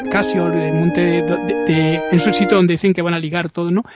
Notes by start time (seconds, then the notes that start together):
0.00 C4 D#4 G#4 G#5
0.87 A#3 D4 A#4
1.71 D#4 G5
2.14 D4 F4 F5